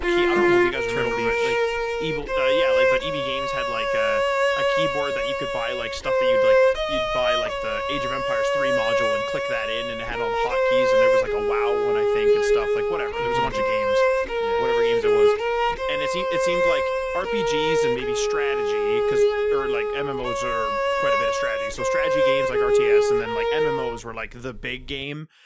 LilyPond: \new Staff \with { instrumentName = "violin" } { \time 4/4 \tempo 4 = 80 f'4 ais'2 c''4 | cis''1 | c''4 dis''4 cis''2~ | cis''4. ais'8 c''4 gis'4~ |
gis'4. ais'8 c''4 ais'4 | gis'8 ais'8 c''2 ais'4 | gis'2. cis''4~ | cis''4 c''4 gis'4 ais'4 | }